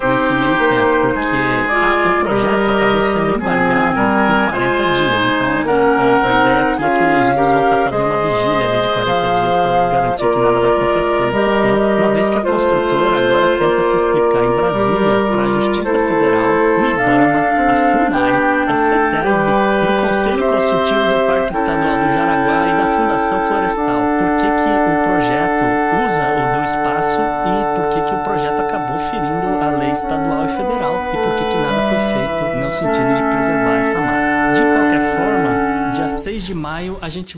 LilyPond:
<<
  \new Staff \with { instrumentName = "flute" } { \time 4/4 \tempo 4 = 53 c''4. d''8 dis''4 gis''4~ | gis''4 fis''4 f''4 dis''4 | f''4 d''4 dis''4 c''4 | d''2 c''4 f''4 |
g''2 e''4 g''4~ | g''4 fis''2.~ | fis''1 | e''2 fis''2 | }
  \new Staff \with { instrumentName = "oboe" } { \time 4/4 g'4 gis'4 ais'4 gis'8 ais'8 | c''4 ais'4 gis'8 ais'8 c''4~ | c''4 ais'2 c''4~ | c''8 ais'4. a'2 |
g'8 a'8 b'4 c''4 a'4~ | a'1~ | a'2. b'4~ | b'4 a'2. | }
  \new Staff \with { instrumentName = "clarinet" } { \time 4/4 dis'4. f'8 g'4 c'4 | f'8 dis'8 cis'8 dis'8 f'8 g'8 gis'4~ | gis'4 f'4 g'4 f'4~ | f'4 g'8 f'8 e'4 d'4~ |
d'4 g'2 e'4~ | e'4 d'2.~ | d'1~ | d'4 cis'4 d'4 cis'4 | }
  \new Staff \with { instrumentName = "bassoon" } { \time 4/4 c'8 ais8 gis4 g4 f8 g8 | gis4 ais8 c'8 cis'4 gis4 | f4 ais8 gis8 g4 a4 | ais4 g4 a4 d'8 c'8 |
b8 a8 g4 c'4 cis'4~ | cis'4 d'2 d4~ | d2 d'8 cis'8 b8 a8 | g8 e8 a4 d2 | }
>>